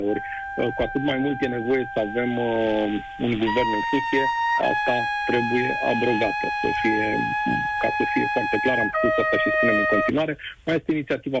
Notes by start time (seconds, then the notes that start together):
0.00 G5
3.46 A#5
4.62 G#5
8.93 D#5